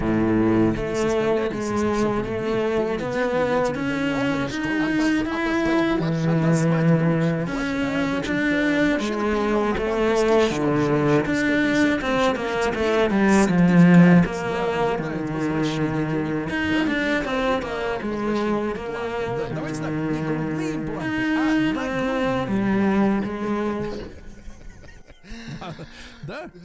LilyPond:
\new Staff \with { instrumentName = "cello" } { \time 4/4 \tempo 4 = 80 a,4 a4 gis4 a4 | b4 cis'4 dis'4 e'4 | e2 cis'4 d'4 | gis4 a4 d4 d'4 |
c'8 ais8 a8 g8 f4 ais4 | dis2 dis'8 d'8 c'8 ais8 | gis4 ais4 dis2 | dis'4 c'4 g4 gis4 | }